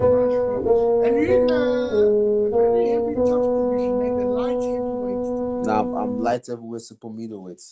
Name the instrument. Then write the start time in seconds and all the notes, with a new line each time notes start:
tuba
0.00 B3
0.64 A#3
1.27 B3
1.90 G#3
2.51 A#3
3.15 B3